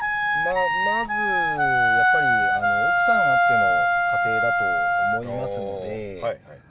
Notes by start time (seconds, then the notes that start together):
0.00 G#5
0.54 A#5
1.07 G#5
1.57 F#5
2.60 F5